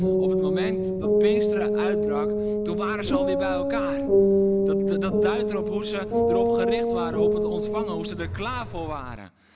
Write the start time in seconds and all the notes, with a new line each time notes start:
0.00 F#3
1.02 G#3
3.10 C#4
4.07 G3
5.11 G#3
6.11 A#3
7.13 G#3